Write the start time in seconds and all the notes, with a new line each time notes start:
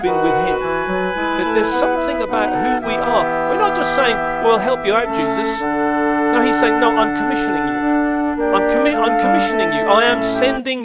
0.00 D#3 F#4 B4 F#5
0.60 E3 G#5
0.86 F#3
1.14 G#3 E4
1.43 A3
1.70 B3 F#5
1.95 E5
2.26 B2 D#4 F#5
2.53 A4
2.79 E3 B3 G4 E5
5.03 A3 C#4 A4
5.58 D3 D4 F#5
7.80 D4
8.35 A#3 G4 D5
8.91 A3 A4 F5
9.21 G3
9.47 A3 E5
10.03 A2 C#4
10.33 G4